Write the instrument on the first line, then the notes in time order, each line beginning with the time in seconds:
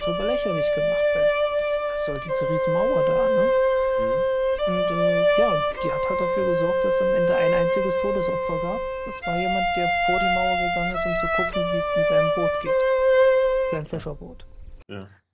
violin
0.00 D5
2.28 C5
4.58 D5
5.76 C5
9.21 F5
10.94 E5
11.53 D5
12.65 C5